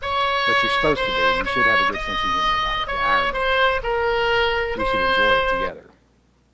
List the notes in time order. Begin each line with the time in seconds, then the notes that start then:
0.02 C#5
0.96 C5
1.45 C#5
1.93 D#5
2.87 C#5
3.33 C5
3.83 A#4
4.78 C5